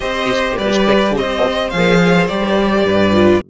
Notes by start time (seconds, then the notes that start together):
0.00 C4 G4 C5 D#5
0.57 G3 B4 D5
1.15 C4 C5 D#5
1.69 F3 G#4 F5
2.27 G3 G4 D5
2.84 G2 B4
3.12 F4